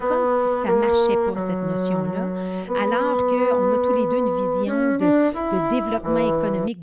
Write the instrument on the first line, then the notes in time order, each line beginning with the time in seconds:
bassoon
0.00 B3
0.66 A#3
1.34 F#3
2.66 B3
4.66 C#4
4.99 D4
5.33 E4
6.03 E3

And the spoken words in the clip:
comme si ça marchait pas, cette notion-là, alors qu'on a tous les deux une vision de, de développement économique,